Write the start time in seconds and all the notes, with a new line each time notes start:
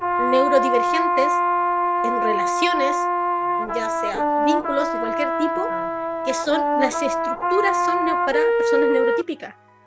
0.00 F4
3.68 E4
4.17 D4
4.63 E4
6.48 D4
6.91 E4
7.41 F4
8.31 A#4